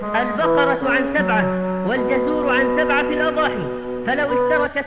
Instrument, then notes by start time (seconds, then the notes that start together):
bassoon
0.00 G#3
0.39 E3
0.78 C#3
1.17 F#3
1.92 B2
4.27 B3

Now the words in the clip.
البقرة عن سبعة والجزور عن سبعة في الأضاحي فلو اشترك